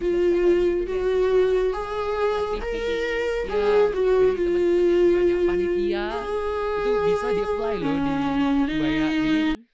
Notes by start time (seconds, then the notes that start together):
0.01 F4
0.87 F#4
1.73 G#4
2.61 A#4
3.49 G#4
3.93 F#4
4.36 F4
6.09 G#4
7.81 C#4
8.68 D#4